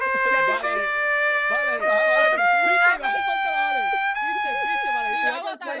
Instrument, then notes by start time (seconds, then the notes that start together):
trumpet
0.00 C5
0.62 D5
1.80 D#5
2.37 F5
3.02 G5
4.14 G#5